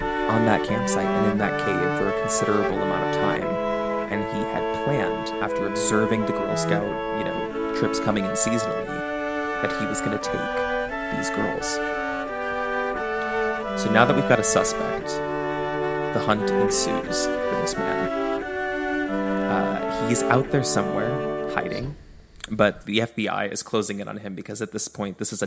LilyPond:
<<
  \new Staff \with { instrumentName = "clarinet" } { \time 4/4 \tempo 4 = 88 d''4. e''8 fis''4 e''4 | d''4 e''4 cis''2 | b'4 e''4 cis''4 a'4 | e''4 fis''2 g''4 |
a''4 fis''4 g''4 fis''4 | e''2 d''2 | g'4 d''4 e''4 fis''4 | e''2 d''2 | }
  \new Staff \with { instrumentName = "saxophone" } { \time 4/4 a'4 b'8 cis''8 d''4 cis''4 | a'4 b'4 a'2 | b'4. gis'8 a'4 e'4 | cis''4 d''2. |
e''4 d''2.~ | d''4 cis''4 a'2 | g'4 fis'8 b'8 a'8 g'8 fis'4 | b'4 a'8 g'8 fis'2 | }
  \new Staff \with { instrumentName = "cello" } { \time 4/4 fis'4 g'4 a'4. g'8 | fis'4 e'2.~ | e'2. cis'4 | a'2. b'4 |
a'2 g'4 a'4 | b'4 a'8 g'8 fis'2 | b8 c'8 d'8 g'8 fis'8 e'8 d'4~ | d'4 cis'4 a2 | }
  \new Staff \with { instrumentName = "cello" } { \time 4/4 d'4 g4 d4 a4 | d4 gis4 a2 | gis4. e8 a2~ | a4 d'4 cis'4 b4 |
cis'4 d'8 cis'8 b4 a4 | g4 a4 d2 | g8 a8 b4 cis'4 d'4 | g4 a4 d2 | }
>>